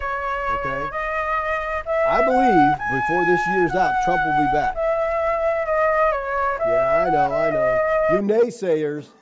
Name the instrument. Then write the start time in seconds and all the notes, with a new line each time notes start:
flute
0.00 C#5
0.91 D#5
1.85 E5
2.29 F#5
2.78 G#5
3.68 F#5
4.74 E5
5.65 D#5
6.12 C#5
6.59 E5
7.04 F#5
7.29 E5
7.51 D#5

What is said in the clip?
okay? I believe before this year's out, Trump will be back. Yeah, I know, I know. You naysayers,